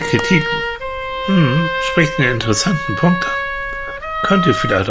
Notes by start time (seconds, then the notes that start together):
0.00 A#4
0.80 C5
2.41 C#5
4.00 D#5